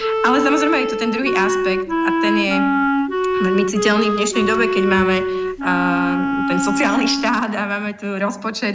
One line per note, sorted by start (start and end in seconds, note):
0.00 1.22 A4
1.22 1.84 F#4
1.86 2.47 E4
2.47 3.08 C#4
3.08 3.70 F#4
3.72 4.30 G#4
4.30 5.54 F#4
5.58 7.41 C#4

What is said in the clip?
Ale samozrejme je to ten druhý aspekt a ten je veľmi citeľný v dnešnej dobe, keď máme uh, ten sociálny štát a máme tu rozpočet